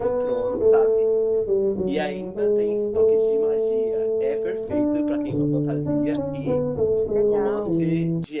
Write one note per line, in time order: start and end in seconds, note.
0.00 0.58 B3
0.59 1.46 A3
1.46 1.76 G3
1.77 2.35 F#3
2.35 2.93 G#3
2.93 4.69 A3
4.70 5.28 D4
5.29 5.85 D3
5.85 6.15 D4
6.15 6.44 C#4
6.47 6.76 B3
6.76 7.06 A3
7.07 7.65 G#3
7.65 8.24 E3